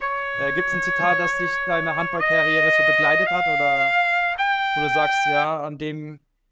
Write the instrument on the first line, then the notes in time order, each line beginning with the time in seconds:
trumpet
0.00 C#5
2.19 D#5
3.26 F5
4.38 G5